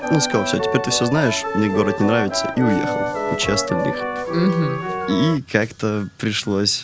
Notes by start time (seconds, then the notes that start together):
0.00 B3 D4 D5 G5
0.31 E4 C#5
0.57 A3 F#4 A5
0.88 B3 D5
1.11 C#4 E4 E5
1.42 A4
1.69 A3 G4 C#5
1.99 B3 F#4 D5
2.28 C#4 E4 E5 G5
2.54 D4 A4 F#5
2.83 B3 D5
3.10 G#3 B4 E5
3.40 A#3 C#4 C#5
3.68 B3 D4 D5
3.96 F#4 B4
4.25 E3 G4 C#5
4.81 F#3 F#4 A#4
5.08 E4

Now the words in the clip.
Ну, сказал, все, теперь ты все знаешь, мне город не нравится, и уехал. Учи остальных. Мгм. И как-то пришлось...